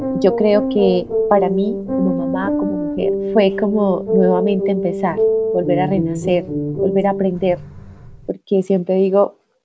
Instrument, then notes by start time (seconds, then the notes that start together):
tuba
0.00 C4
0.27 A#3
0.52 C4
0.77 A#3
1.09 A3
1.32 G3
1.88 C4
2.44 D4
3.00 G3
4.06 A3
4.58 G3
5.15 A3
5.63 D3
5.93 E3
6.22 F#3
6.47 D3
6.77 G3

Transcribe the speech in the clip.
Yo creo que para mí, como mamá, como mujer, fue como nuevamente empezar, volver a renacer, volver a aprender, porque siempre digo,